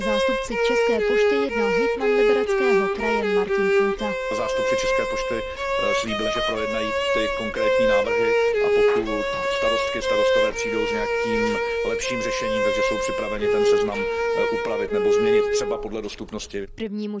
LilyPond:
\new Staff \with { instrumentName = "violin" } { \time 4/4 \tempo 4 = 121 c''4 ais'4 gis'4 ais'4 | gis'4 g'4 ais'8 gis'8 g'4 | c''2.~ c''16 cis''8.~ | cis''16 dis''4 cis''2 c''8.~ |
c''16 ais'4 gis'4 cis''4.~ cis''16~ | cis''16 c''4 ais'2~ ais'8.~ | ais'16 c''2~ c''8. gis'4 | ais'2 gis'2 | }